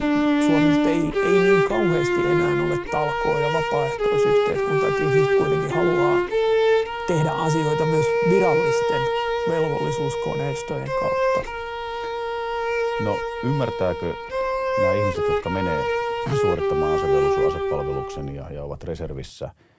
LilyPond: \new Staff \with { instrumentName = "violin" } { \time 4/4 \tempo 4 = 105 d'2 g'4 f'4~ | f'4 ais'2 gis'4 | g'2 f'4 a'4 | ais'1~ |
ais'2. c''4 | ais'1~ | ais'4 c''4. gis'8 ais'4~ | ais'8 gis'8 g'2. | }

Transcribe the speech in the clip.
Suomi nyt ei, ei niin kauheasti enää ole talkoa ja vapaaehtoisyhteiskunta, että ihmiset kuitenkin haluaa tehdä asioita myös virallisten velvollisuuskoneistojen kautta. No ymmärtääkö nämä ihmiset, jotka menee suorittamaan asevelvollisuus, asepalveluksen ja, ja ovat reservissä